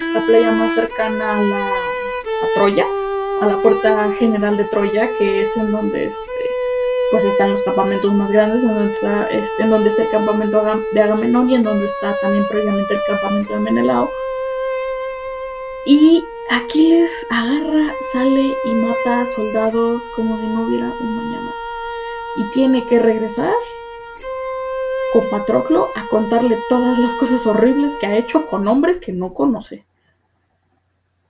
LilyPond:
\new Staff \with { instrumentName = "violin" } { \time 4/4 \tempo 4 = 67 e'4 b'4. a'8 g'4~ | g'4 a'2 b'4~ | b'4 a'2.~ | a'4 cis''4 d''4 c''4~ |
c''2 ais'2 | c''2 ais'2~ | ais'2. c''4~ | c''4 ais'2. | }